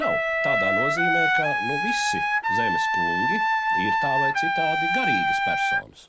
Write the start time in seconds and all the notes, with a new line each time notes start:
0.00 E5
0.96 F#5
1.43 G#5
2.42 A5
4.34 G5